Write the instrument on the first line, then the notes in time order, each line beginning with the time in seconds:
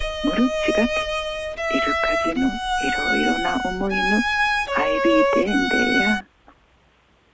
violin
0.00 D#5
1.56 E5
2.36 F#5
3.89 G#5
4.67 C#5
5.47 F#5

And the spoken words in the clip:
むるちがているかじのいろいろな思いのアイビーテンデや